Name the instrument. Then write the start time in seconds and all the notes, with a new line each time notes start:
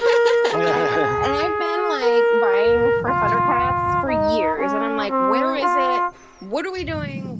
trombone
0.00 A#4
0.52 G#4
2.01 A#4
3.06 F4
4.07 D#4
4.59 C#4
5.08 C4
5.61 F4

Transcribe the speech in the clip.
And I've been like vying for Thundercats for years. And I'm like, where is it? What are we doing?